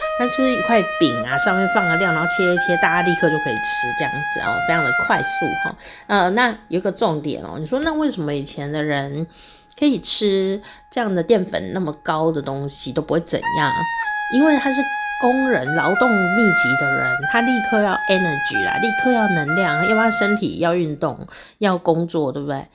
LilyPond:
\new Staff \with { instrumentName = "trumpet" } { \time 4/4 \tempo 4 = 94 dis''2 f''2 | g''4 gis''2 f''4 | g''4 gis''2.~ | gis''1~ |
gis''1~ | gis''4 ais''4 gis''2~ | gis''8 fis''8 f''2 g''4 | gis''4 g''4. f''4. | }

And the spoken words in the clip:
那就是一块饼啊，上面放个料，然后切一切，大家立刻就可以吃，这样子哦，非常的快速哈、哦。呃，那有个重点哦，你说那为什么以前的人可以吃这样的淀粉那么高的东西都不会怎样？因为它是。工人劳动密集的人，他立刻要 energy 啦，立刻要能量，要不然身体要运动，要工作，对不对？